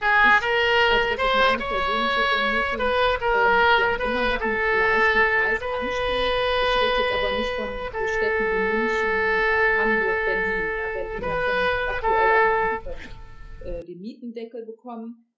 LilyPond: \new Staff \with { instrumentName = "oboe" } { \time 4/4 \tempo 4 = 150 gis'4 ais'2 c''4 | cis''2. b'4 | ais'2 b'4 a'4~ | a'2 b'2~ |
b'2.~ b'8. a'16~ | a'1~ | a'1 | b'2 a'2 | }